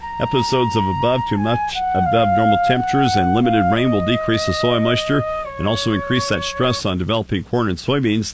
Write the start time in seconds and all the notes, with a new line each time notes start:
0.00 A#5
1.36 G#5
1.73 F#5
2.05 F5
2.72 F#5
3.42 F5
3.74 D#5
5.44 C#5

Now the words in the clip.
episodes of above to much above normal temperatures and limited rain will decrease the soil moisture and also increase that stress on developing corn and soybeans.